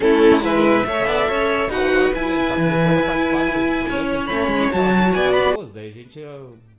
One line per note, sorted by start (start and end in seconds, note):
0.00 0.40 A3
0.00 0.41 C#4
0.00 0.43 E4
0.00 0.41 A4
0.40 0.83 G#3
0.40 0.84 E4
0.40 0.86 B4
0.40 1.70 E5
0.85 1.06 A3
0.85 1.70 A4
0.85 1.07 C#5
1.06 1.27 B3
1.06 1.28 D5
1.28 1.68 C#4
1.28 1.71 C#5
1.68 2.11 D#4
1.68 2.13 F#4
1.68 3.87 B4
1.68 2.13 F#5
2.14 4.28 E4
2.14 2.57 E4
2.14 4.26 G#5
2.57 2.99 E3
3.00 3.86 E4
3.88 4.29 C#4
3.88 5.15 C#5
4.26 4.46 A3
4.26 4.72 C#4
4.26 4.69 B5
4.46 4.68 G#3
4.71 5.15 F#3
4.71 5.56 F#4
4.71 5.13 A5
5.13 5.56 B3
5.13 5.56 D5
5.13 5.32 G#5
5.32 5.54 B5